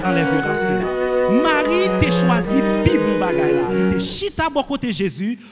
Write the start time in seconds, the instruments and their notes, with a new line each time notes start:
0.00 cello A#3, viola C#4, horn C#5, clarinet F#5
0.23 horn B4
0.42 cello G#3, viola F#4, horn A#4
0.61 cello F#3
0.82 cello B3, horn B4, clarinet D#5
1.46 cello A#3
1.64 cello G#3, viola G#4
1.84 cello F#3
2.03 cello F3, clarinet C#5
2.42 cello G3, horn A#4, clarinet D#5
2.48 viola D#4
2.85 cello G#3, clarinet B4
3.25 cello C#3, viola F4, horn G#4
3.65 cello F#3, viola C#4, horn F#4, clarinet A#4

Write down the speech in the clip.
enlèvera cela. Marie t'a choisi pi bon bagay là. Il t'a chita bon côté Jésus